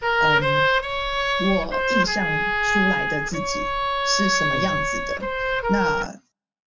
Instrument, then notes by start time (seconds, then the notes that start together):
oboe
0.02 A#4
0.41 C5
0.82 C#5
1.70 C5
2.06 G#4
3.33 C#5
5.21 C5
5.62 A#4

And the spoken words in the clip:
嗯，我臆想出来的自己是什么样子的。嗯、那